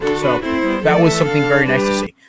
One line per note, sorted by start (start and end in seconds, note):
0.00 0.41 D3
0.00 0.42 D4
0.00 0.42 F#4
0.00 0.21 A4
0.21 0.42 B4
0.41 0.62 A3
0.41 0.62 C4
0.41 0.81 E4
0.41 0.85 C5
0.63 0.82 G3
0.63 0.83 B3
0.81 1.03 F3
0.81 1.25 A3
0.81 1.64 A4
0.81 1.04 D5
1.04 1.26 E3
1.04 1.24 E5
1.24 1.66 D3
1.24 2.07 D4
1.24 1.65 F5
1.65 2.07 G3
1.65 2.07 G4
1.65 2.06 B4